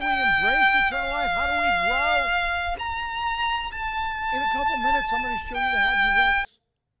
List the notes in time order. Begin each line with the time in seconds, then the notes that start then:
0.00 G5
0.91 F5
2.78 A#5
3.71 A5
5.54 G5